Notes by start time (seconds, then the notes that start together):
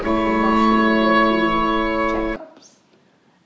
0.00 A3 E4 C#5